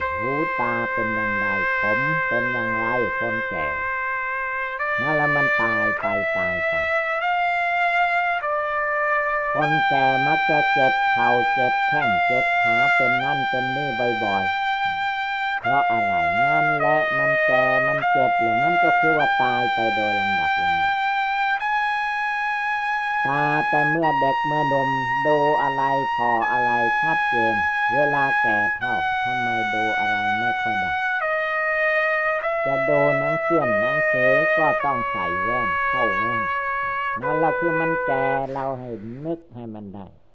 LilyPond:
\new Staff \with { instrumentName = "trumpet" } { \time 4/4 \tempo 4 = 50 c''1 | d''4 e''4 f''4 d''4 | g''2 f''4 g''4~ | g''4 f''4 dis''4 f''4 |
g''2 gis''2 | ais''2 gis''2 | fis''2 dis''4 e''4 | dis''4 cis''2 b'4 | }